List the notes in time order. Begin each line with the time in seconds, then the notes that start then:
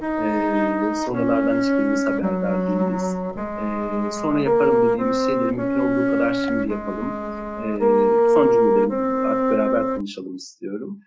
0.00 D#4
1.13 C#4
2.21 F#3
3.36 G#3
4.44 A#3
4.97 C4
5.56 C#4
6.68 G#3
7.79 A#3
8.88 C4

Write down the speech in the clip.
E, sonralardan hiçbirimiz haberdar değiliz. E, sonra yaparım dediğimiz şeyleri mümkün olduğu kadar şimdi yapalım. E, son cümlelerim artık beraber konuşalım istiyorum.